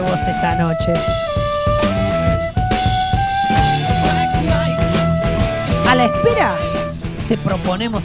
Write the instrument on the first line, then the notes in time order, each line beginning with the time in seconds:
flute
0.00 F#5
0.65 E5
1.27 D5
1.88 E5
2.53 F#5
3.15 G5
3.79 F#5
4.44 E5
5.69 D5